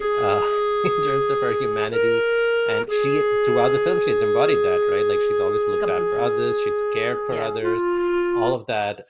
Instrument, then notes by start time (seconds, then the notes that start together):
clarinet
0.00 G#4
1.90 A#4
2.87 G#4
7.62 F4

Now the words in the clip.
uh in terms of our humanity. And she throughout the film she has embodied that right? Like she's always looked out for others. She's cared for Yeah. others all of that.